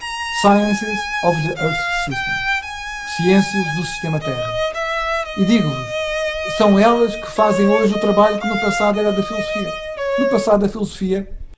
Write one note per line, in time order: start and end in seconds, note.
0.00 0.50 A#5
0.50 1.55 G#5
1.55 2.08 F5
2.11 2.62 G5
2.62 4.20 G#5
4.21 4.73 D#5
4.74 5.25 E5
5.25 7.35 D#5
7.36 7.89 C#5
7.90 8.40 D#5
8.40 8.93 F5
8.93 9.97 D#5
9.97 10.49 C#5